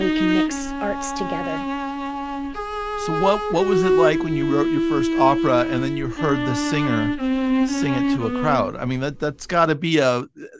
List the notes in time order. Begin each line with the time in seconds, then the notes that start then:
0.00 D#4
0.48 C#4
2.54 G#4
3.59 F#4
4.10 E4
6.17 D4
7.17 C4
7.68 C#4
8.19 B3